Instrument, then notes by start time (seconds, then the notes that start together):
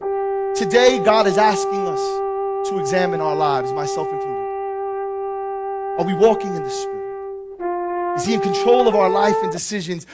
horn
0.01 G4
7.59 F4
8.25 G4
8.90 A4